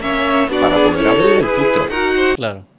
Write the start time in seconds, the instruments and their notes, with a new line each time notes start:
0.00 cello A#3, viola C#4, violin C#5 E5
0.47 cello B3, viola D4, violin F#4 D5
0.73 violin G#4
0.93 cello C#4, viola E4, violin A4 C#5
1.18 cello D#4, viola F#4
1.40 cello E4, viola G#4, violin G#4 B4
1.88 cello D#4, viola F#4, violin A#4 F#5
2.15 violin C5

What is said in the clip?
para poder abrir el food truck. Claro.